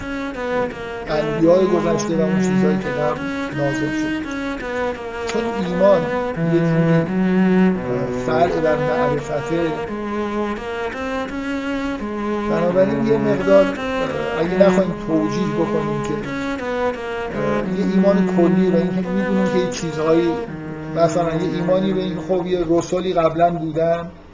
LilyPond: \new Staff \with { instrumentName = "cello" } { \time 4/4 \tempo 4 = 85 cis'8 b8 ais8 a8 gis4 fis4 | b8 cis'8 dis'4 cis'8 b8 ais4 | b4 e4 fis4 b,4 | b4 ais4 gis4 ais8 c'8 |
cis'4 gis4 cis4 cis'8 c'8 | ais8 fis8 gis2 cis'8 b8 | ais8 gis8 fis2 b4 | ais4 dis2. | }